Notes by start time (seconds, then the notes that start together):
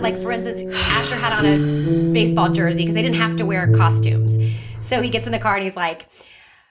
0.00 F#3
0.88 C#3
1.38 D3
1.83 E3
3.64 A2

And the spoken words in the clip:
Like, for instance, Asher had on a baseball jersey because they didn't have to wear costumes. So he gets in the car and he's like.